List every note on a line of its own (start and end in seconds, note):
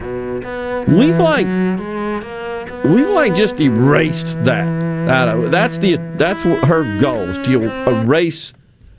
0.00 0.42 B2
0.44 0.86 B3
0.86 1.31 E3
1.35 1.78 F#3
1.78 2.21 G#3
2.21 2.66 A#3
2.69 3.58 B3
3.58 4.03 B2
4.03 6.25 E3
6.25 6.70 E4
6.70 7.15 D#4
7.16 7.61 C#4
7.65 8.05 C4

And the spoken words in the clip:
We've like we've like just erased that of that's the that's her goal is to erase